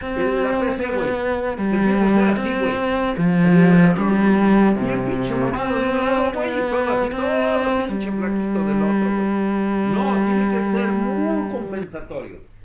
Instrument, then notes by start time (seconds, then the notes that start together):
cello
0.01 C4
0.79 B3
1.57 G3
2.36 C4
3.17 F3
3.96 G3
4.75 C3
5.55 C4
6.34 B3
7.11 C4
7.88 G3